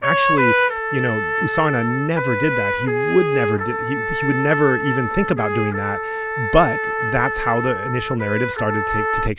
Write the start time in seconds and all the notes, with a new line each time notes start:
0.02 C#5
0.37 B4
0.69 A4
2.15 B4
2.86 G#4
3.59 A4
5.36 G#4
5.73 A4
8.19 B4
8.56 A4